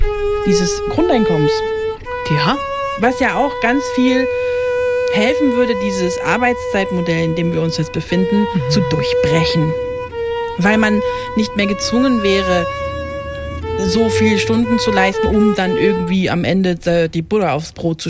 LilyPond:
\new Staff \with { instrumentName = "violin" } { \time 4/4 \tempo 4 = 119 gis'2 a'2 | b'4 cis''4 b'2~ | b'1~ | b'1 |
ais'4 b'2. | ais'4 b'2 cis''4~ | cis''2. a'4~ | a'4 b'4 a'8 gis'8 a'4 | }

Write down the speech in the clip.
dieses Grundeinkommens. Ja, was ja auch ganz viel helfen würde, dieses Arbeitszeitmodell, in dem wir uns jetzt befinden, zu durchbrechen. Weil man nicht mehr gezwungen wäre, so viele Stunden zu leisten, um dann irgendwie am Ende die Butter aufs Brot zu